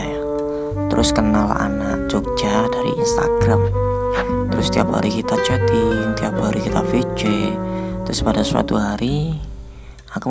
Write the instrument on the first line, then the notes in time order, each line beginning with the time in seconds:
bassoon
0.00 D3
0.73 D4
1.51 C#4
2.23 B3
2.95 A#3
3.71 B3
4.47 F#3
5.21 B3
5.58 A#3
5.94 G#3
6.30 F#3
6.66 F3
7.39 F#3
8.15 C#3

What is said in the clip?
ya. Terus kenal anak Jogja dari Instagram. Terus tiap hari kita chatting, tiap hari kita VC. Terus pada suatu hari aku